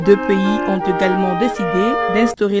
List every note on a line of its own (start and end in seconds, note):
0.00 0.41 C4
0.00 0.40 D#4
0.00 0.78 C5
0.00 0.78 G#5
0.41 0.80 D4
0.41 0.80 F4
0.78 1.56 D#4
0.78 1.38 G4
0.78 1.18 A#4
0.78 1.56 G5
1.19 1.54 D#5
1.38 1.55 G#4
1.54 2.34 A#3
1.54 1.94 A#4
1.54 2.32 D5
1.54 2.34 F5
1.97 2.34 G#4